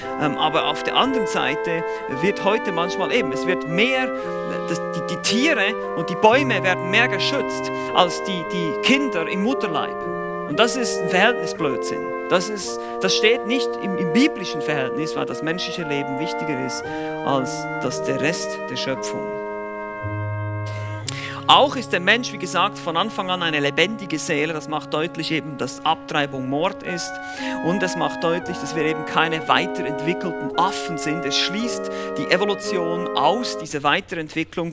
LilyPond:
<<
  \new Staff \with { instrumentName = "trumpet" } { \time 4/4 \tempo 4 = 57 c''2 d''4 e''4 | d''2 c''2~ | c''4 d''4 dis''4 c''4 | d''2~ d''8 dis''8 f''4 |
g''8 f''8 dis''4 c''2 | f''1~ | f''4. fis''8 gis''4 fis''4~ | fis''4 f''4 dis''2 | }
  \new Staff \with { instrumentName = "horn" } { \time 4/4 g'4 a'4. g'4 c''8~ | c''4 b'4 g'2 | gis'2 g'4 f'4~ | f'2. ais'4~ |
ais'2 gis'2~ | gis'1~ | gis'2. ais'4 | gis'2 ais'4 gis'4 | }
  \new Staff \with { instrumentName = "trombone" } { \time 4/4 e'2 d'4 c'8 g'8 | gis'4 g'8 f'8 dis'2~ | dis'4 f'4 ais4 c'4 | ais2. d'4 |
dis'8 d'8 dis'2. | cis'1~ | cis'2 dis'4 cis'4 | dis'4 cis'2 c'4 | }
  \new Staff \with { instrumentName = "tuba" } { \time 4/4 c'8 b8 a4 b4 c'4 | f4 g4 c4 c'8 ais8 | gis4 g8 f8 g4 a4 | ais1 |
dis4 g4 gis4 gis,4 | cis1~ | cis4 cis'4 c'4 ais4 | c'4 cis'4 g4 gis4 | }
>>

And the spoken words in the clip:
Ähm, aber auf der anderen Seite wird heute manchmal eben, es wird mehr, das, die, die Tiere und die Bäume werden mehr geschützt als die, die Kinder im Mutterleib. Und das ist ein Verhältnisblödsinn. Das, ist, das steht nicht im, im, biblischen Verhältnis, weil das menschliche Leben wichtiger ist als das der Rest der Schöpfung. Auch ist der Mensch, wie gesagt, von Anfang an eine lebendige Seele. Das macht deutlich eben, dass Abtreibung Mord ist. Und es macht deutlich, dass wir eben keine weiterentwickelten Affen sind. Es schließt die Evolution aus, diese Weiterentwicklung.